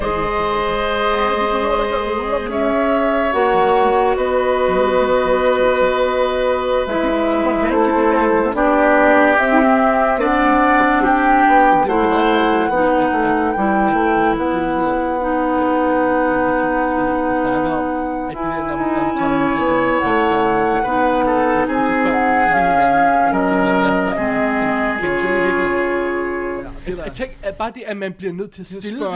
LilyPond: <<
  \new Staff \with { instrumentName = "flute" } { \time 4/4 \tempo 4 = 72 dis''2. e''4 | fis''4 dis''2.~ | dis''16 e''4 c''4 d''4 e''8.~ | e''16 fis''4 g''4 fis''4.~ fis''16~ |
fis''16 g''4 fis''2~ fis''8.~ | fis''2 gis''2 | fis''2 gis''8 fis''8 f''4 | dis''2 cis''2 | }
  \new Staff \with { instrumentName = "oboe" } { \time 4/4 c''2. cis''4~ | cis''4 b'2.~ | b'4~ b'16 a'4 g'4.~ g'16~ | g'16 d''4 g'4 c''4 b'8.~ |
b'1~ | b'2. cis''4~ | cis''4 b'8 a'8 gis'2 | ais'4 gis'2. | }
  \new Staff \with { instrumentName = "clarinet" } { \time 4/4 gis'1 | fis'1~ | fis'16 e'2 d'4 c'8.~ | c'16 d'2 e'4 dis'8.~ |
dis'16 e'2 dis'4.~ dis'16~ | dis'2 e'2~ | e'4 dis'2 cis'4~ | cis'4 c'4 f'2 | }
  \new Staff \with { instrumentName = "bassoon" } { \time 4/4 gis2. cis'4 | ais4 b2.~ | b16 gis4 a4 b4 c'8.~ | c'4.~ c'16 b8 a4 b8 a16~ |
a16 g8 a8 b2~ b8.~ | b2 e'8 dis'8 cis'8 b8 | a4 b4 c'4 cis'4 | fis4 gis4 cis2 | }
>>